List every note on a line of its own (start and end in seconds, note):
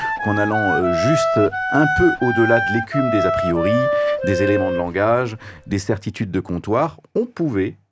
0.00 0.17 A5
0.17 0.51 G#5
0.51 0.81 F#5
0.81 1.48 E5
1.50 2.18 F#5
2.18 2.86 G5
2.91 3.54 E5
3.54 4.18 D5
4.18 4.86 C5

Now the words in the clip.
qu'en allant euh, juste un peu au-delà de l'écume des a priori, des éléments de langage, des certitudes de comptoir, on pouvait